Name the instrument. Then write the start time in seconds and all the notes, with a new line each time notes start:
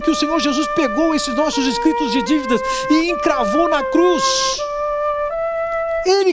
flute
0.00 D5
1.52 A#4
2.26 C5
3.07 D5
3.79 C5
4.57 D5
5.30 E5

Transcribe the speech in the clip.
que o Senhor Jesus pegou esses nossos escritos de dívidas e encravou na cruz. Ele